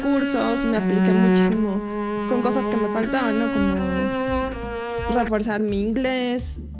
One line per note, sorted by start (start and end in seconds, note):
0.00 0.75 C#4
0.77 1.52 F#3
1.52 3.02 G#3
3.05 3.77 C#4
3.77 4.52 C4
4.52 5.27 A#3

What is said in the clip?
cursos, me apliqué muchísimo con cosas que me faltaban, ¿no? Como reforzar mi inglés,